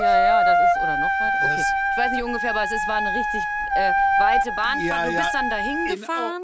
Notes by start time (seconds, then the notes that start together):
0.00 F5
0.73 G5
2.25 G#5
3.70 G5
4.44 G#5